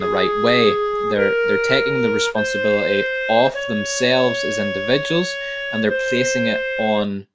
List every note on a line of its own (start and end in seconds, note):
0.00 1.16 G#4
1.16 2.33 A#4
2.34 3.51 C5
3.53 5.88 C#5
5.88 7.05 C5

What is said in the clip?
the right way. They're they're taking the responsibility off themselves as individuals and they're placing it on